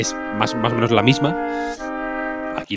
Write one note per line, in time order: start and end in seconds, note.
0.00 0.88 C4
0.00 0.88 D#4
0.00 0.44 G4
0.00 0.86 D#5
0.46 0.90 A4
0.86 1.76 A#3
0.86 1.76 D4
0.86 1.34 A#4
0.86 1.75 F5
1.35 1.78 G#4
1.76 2.64 C4
1.76 2.64 D#4
1.76 2.64 G4
1.76 2.64 D#5